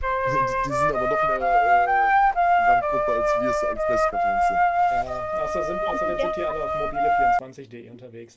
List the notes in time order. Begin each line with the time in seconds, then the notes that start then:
0.02 C5
0.69 D5
0.92 D#5
1.40 F5
1.86 G5
2.34 F5
2.81 D5
3.75 D#5
4.11 F5
5.06 D#5
6.93 F5